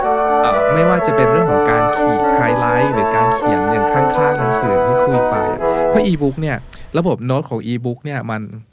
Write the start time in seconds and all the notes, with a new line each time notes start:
0.00 A3 F#4 D5 F#5
0.27 D4
0.49 G#3 B4 E5
0.96 A3 A4 C#5
1.44 D3 D5 F#5
1.95 D4 A4
2.21 C#4
2.44 B3 B4 G#5
2.90 A3 E4 C#5 A5
3.40 D4 A4 F#5
3.93 C4
4.12 B3 B4
4.36 A3 E4 C#5
4.61 B3 B4
5.09 B2 D#4
5.32 A4
5.57 E3 B3 G#4 E5